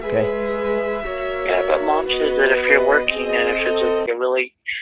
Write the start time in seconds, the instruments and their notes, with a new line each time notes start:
0.00 cello G#3, viola G#4, violin B4 E5
1.03 cello A#3, viola F#4, violin C#5
2.05 cello B3, violin B4 D#5
3.06 cello C4, viola G#4, violin D#5
3.56 viola A4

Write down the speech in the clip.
Okay. Yeah, but mom says that if you're working and if it's just like a really